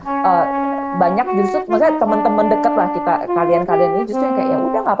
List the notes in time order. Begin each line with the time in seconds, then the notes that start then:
0.02 C#4
1.23 F#4
1.65 F4
1.81 D#4
2.03 D4
3.24 F4
3.65 G4
4.09 C4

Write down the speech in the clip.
uh, banyak justru maksudnya teman-teman deket lah kita kalian-kalian ini justru yang kayak ya udah nggak